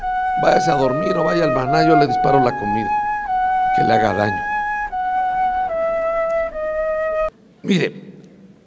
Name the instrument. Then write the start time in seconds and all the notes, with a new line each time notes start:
flute
0.00 F#5
0.81 D#5
1.64 F5
2.06 F#5
2.47 G#5
3.26 F#5
4.07 G#5
4.89 F#5
5.68 E5
6.51 D#5